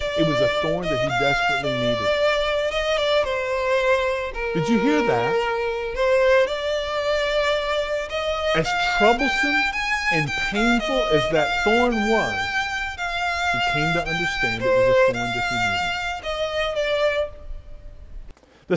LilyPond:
\new Staff \with { instrumentName = "violin" } { \time 4/4 \tempo 4 = 111 d''4. dis''8 f''4 d''4~ | d''4 dis''8 d''8 c''2 | ais'2. c''4 | d''2. dis''4 |
f''4 g''4 gis''4 g''8 f''8 | dis''4 f''4 g''2 | f''2 g''4 c''4 | f''2 dis''4 d''4 | }